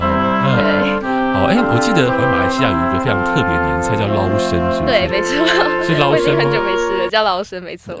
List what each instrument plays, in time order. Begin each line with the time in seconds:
0.00 bassoon C3, clarinet G3, oboe E4, flute C5
0.49 bassoon D3, oboe F4
1.00 bassoon C3, clarinet C4, oboe G4, flute G4
1.53 bassoon D3, oboe F4
2.04 bassoon E3, oboe G4, flute C5
2.53 bassoon C3, oboe E4
3.04 bassoon F3, oboe F4, flute A4
4.05 clarinet A3, oboe C4, flute F4
5.06 clarinet F4, oboe A4, flute C5
6.08 bassoon A#3, oboe A#4, flute C#5